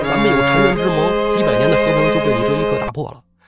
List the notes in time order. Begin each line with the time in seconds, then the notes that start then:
0.00 C#3 G#4 C#5 F5
0.74 G#3 C5 D#5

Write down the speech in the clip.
咱们有澶渊之盟，几百年的和平就被你这一刻打破了。